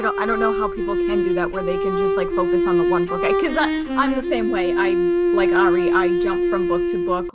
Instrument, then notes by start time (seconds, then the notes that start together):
viola
0.00 G4
0.76 F4
1.54 G4
2.30 F4
3.07 G4
3.47 D#4
3.86 C4
4.22 F4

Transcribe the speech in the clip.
don't I don't know how people can do that where they can just like focus on the one book. Because I'm the same way. I like Ari, I jump from book to book.